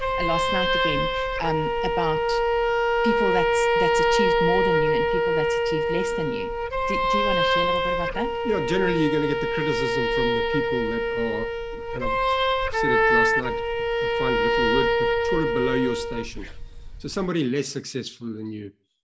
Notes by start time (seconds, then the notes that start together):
0.00 C5
1.43 A#4
6.71 C5
8.14 A#4
12.00 C5
12.72 A4
13.43 A#4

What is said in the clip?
uh, last night again, um, about people that's that's achieved more than you and people that's achieved less than you. Do, do you want to share a little bit about that? Yeah, generally you're going to get the criticism from the people that are, and I've said it last night. I find a difficult word, but call it below your station. So somebody less successful than you,